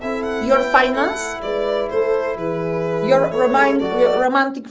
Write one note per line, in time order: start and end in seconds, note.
0.00 0.47 C4
0.00 3.79 E4
0.00 0.47 A4
0.00 0.23 E5
0.23 0.46 F#5
0.47 0.93 B3
0.47 0.72 B4
0.47 0.93 G5
0.72 0.94 C5
0.93 1.40 A3
0.93 1.41 A4
0.93 1.41 F#5
1.42 1.90 G#3
1.42 1.91 B4
1.42 1.89 D5
1.89 2.35 A3
1.89 2.36 A4
1.89 2.37 C5
2.35 3.30 E3
2.35 3.31 G#4
2.35 3.31 B4
3.30 3.54 A3
3.30 4.25 A4
3.30 3.78 C#5
3.55 3.79 G#3
3.79 4.25 F#3
3.79 4.25 F#4
3.79 4.25 D5